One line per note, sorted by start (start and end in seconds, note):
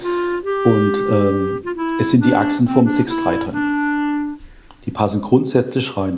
0.00 0.43 F4
0.43 1.63 G4
1.63 1.74 F4
1.75 2.17 E4
2.17 2.61 D4
2.63 2.83 C4
2.83 3.05 D4
3.06 3.49 E4
3.50 4.38 D4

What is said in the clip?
Und ähm, es sind die Achsen vom 6.3 drin. Die passen grundsätzlich rein.